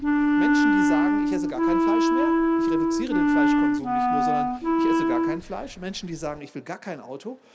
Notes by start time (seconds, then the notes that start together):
0.00 D4
1.53 E4
3.06 D4
3.81 B3
4.61 E4